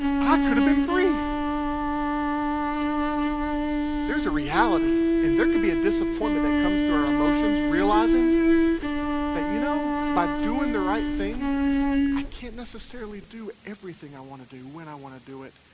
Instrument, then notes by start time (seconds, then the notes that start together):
viola
0.00 C#4
0.89 D4
4.54 E4
6.21 D4
7.92 E4
8.82 D4
11.38 C#4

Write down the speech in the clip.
I could have been free. There's a reality, and there could be a disappointment that comes through our emotions, realizing that, you know, by doing the right thing, I can't necessarily do everything I want to do when I want to do it